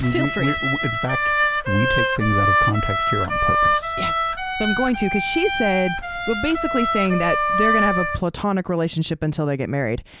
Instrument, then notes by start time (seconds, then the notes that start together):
oboe
0.02 E5
1.08 D5
1.64 C5
2.19 D5
2.73 E5
3.29 D5
3.81 E5
4.36 F#5
4.93 G5
6.01 F5
6.54 E5
7.09 D5